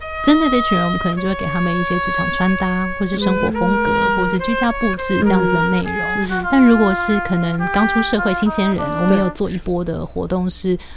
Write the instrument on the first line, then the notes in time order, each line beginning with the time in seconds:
oboe
0.00 D#5
1.16 C#5
3.20 B4
3.53 A#4
4.39 C5
4.67 C#5
4.97 C5
5.25 A#4
5.84 G#4
6.28 F#4
6.42 F4
7.58 G4
8.16 F4
8.44 D#4
8.77 D4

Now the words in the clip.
针对这群人，我们可能就会给他们一些职场穿搭，或是生活风格，嗯、或是居家布置这样子的内容。嗯、但如果是可能刚出社会新鲜人，我们有做一波的活动是。